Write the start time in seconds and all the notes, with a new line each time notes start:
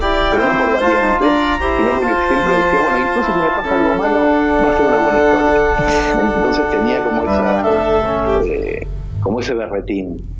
0.00 E4 G4 D5 G5
0.37 C4 E4 C5
0.79 F4 A5
1.00 D#4
1.19 D4 D5 A#5
1.59 E4 G4 C5
2.00 F4 A5
2.41 F3
2.82 F4
3.21 E4
3.63 C#4 E4 A4
4.00 D4 F#5
4.81 D3
7.24 G3 B4 E5
7.43 F#5
7.56 E5 G5
7.63 A3 A4
8.04 C#4
8.25 G4